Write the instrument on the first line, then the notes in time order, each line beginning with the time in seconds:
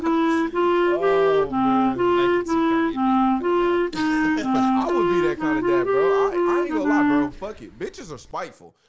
clarinet
0.00 E4
0.52 F4
0.99 G4
1.48 C4
1.95 F4
2.44 E4
2.92 C4
3.40 F4
3.92 D#4
4.40 C4
4.85 F4
5.36 D#4
5.61 F4
5.84 G4
6.31 F4
6.67 D#4
6.81 D4